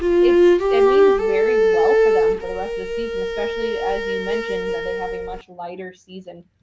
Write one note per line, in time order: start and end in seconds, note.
0.00 0.59 F4
0.59 1.18 G4
1.18 2.38 A4
2.40 5.40 A#4